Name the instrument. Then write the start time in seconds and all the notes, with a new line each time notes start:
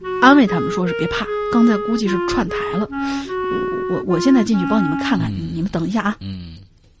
clarinet
0.00 F#4
0.44 G#4
0.82 A#4
1.23 G#4
2.03 F4
2.46 G#4
2.87 C#4
3.25 F#4
4.05 F4
4.49 C#4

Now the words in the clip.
安慰他们说是别怕，刚才估计是串台了。我我我现在进去帮你们看看，你们等一下啊。嗯